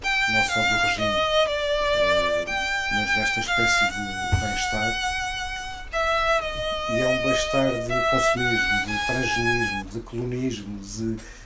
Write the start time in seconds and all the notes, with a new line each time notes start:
0.03 G5
0.48 F5
0.98 D#5
1.47 D5
2.46 G5
3.47 F5
3.91 F#5
5.92 E5
6.41 D#5
7.89 E5
8.37 F#5
8.87 G#5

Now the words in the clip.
não só do regime, eh, mas desta espécie de bem-estar. E é um bem-estar de consumismo, de transgenismo, de colonismo, de,